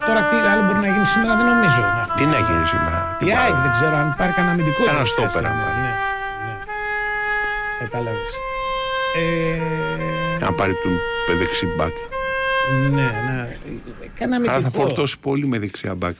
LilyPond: \new Staff \with { instrumentName = "oboe" } { \time 4/4 \tempo 4 = 144 d'2 g'4 f'4~ | f'4 e'2. | f'2 g'4 c''4 | ais'8 f'8 g'2. |
gis'2. ais'4 | c''2. ais'4 | c''4 ais'2.~ | ais'4 c''2 ais'8 gis'8 | }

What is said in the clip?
Τώρα τι άλλο μπορεί να γίνει σήμερα δεν νομίζω να έχουμε. Τι να γίνει σήμερα. Τι ΑΕΚ δεν ξέρω αν πάρει κανένα αμυντικό. Κανένα στόπερα αν πάρει. Ναι, ναι. Κατάλαβες. Ε... Αν πάρει τον δεξί μπακ. Ναι, να. Κάναμε Αλλά θα φορτώσει πολύ με δεξιά μπακ.